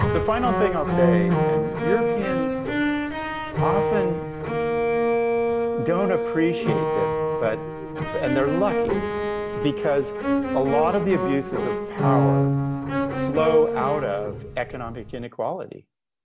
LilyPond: \new Staff \with { instrumentName = "double bass" } { \time 4/4 \tempo 4 = 135 gis4 fis4 f4 dis4 | ais4 c'4 d'4 dis'4 | dis2 ais2~ | ais2. dis4~ |
dis2 dis'8 d'8 c'8 ais8 | gis2. cis'8 c'8 | ais8 gis8 fis4 gis4 cis4~ | cis4 cis'8 c'8 ais4 gis4 | }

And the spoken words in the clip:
The final thing I'll say, and Europeans often don't appreciate this, but, and they're lucky because a lot of the abuses of power flow out of economic inequality,